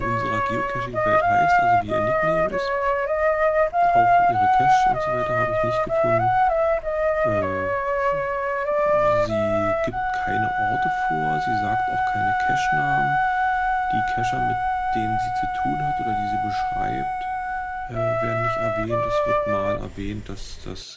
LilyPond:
\new Staff \with { instrumentName = "flute" } { \time 4/4 \tempo 4 = 97 cis''4. dis''8 f''4 dis''4 | cis''4 dis''4 f''4 fis''4 | dis''4. e''8 fis''8 e''8 dis''4 | cis''2 d''4 e''4 |
fis''1~ | fis''1~ | fis''1~ | fis''4 e''4. d''4. | }